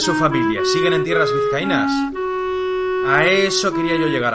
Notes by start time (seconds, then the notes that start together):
0.01 D#4
0.28 E4
0.54 F#4
1.06 G#4
1.59 C#4
2.12 F#4
3.68 E4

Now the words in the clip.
su familia? ¿Siguen en tierras vizcaínas? A eso quería yo llegar,